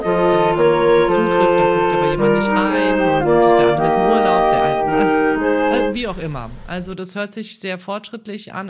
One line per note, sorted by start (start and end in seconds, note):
0.00 0.55 F3
0.00 2.45 F4
0.00 0.57 A4
0.00 0.54 D#5
0.55 1.07 A#3
0.55 1.08 A#4
0.55 1.10 C#5
1.07 2.14 F3
1.07 2.15 A4
1.07 2.17 C5
2.17 2.70 G3
2.17 2.71 A#4
2.17 2.69 A#4
2.45 3.22 D#4
2.69 3.23 G#3
2.69 2.96 G#4
2.69 3.24 C5
2.98 3.20 G4
3.20 4.82 A#3
3.20 3.75 A#3
3.20 3.73 F4
3.20 3.78 D5
3.75 5.35 D#3
3.75 5.38 G4
3.75 4.84 D#5
4.84 5.93 D#4
4.84 5.38 A#4
5.35 5.88 G#3
5.35 5.93 G#4
5.35 5.94 C5